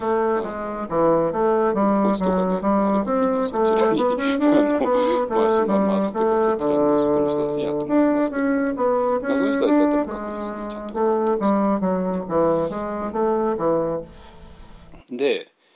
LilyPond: \new Staff \with { instrumentName = "bassoon" } { \time 4/4 \tempo 4 = 137 a4 gis4 e4 a4 | g4 fis4 g4 c'4 | a4 b8 cis'8 d'4 b4 | a4 g4 a4 d4~ |
d2 d'4 cis'4 | b4 cis'4 d'4 gis4~ | gis4 a4 g4 fis4 | e4 gis4 a4 e4 | }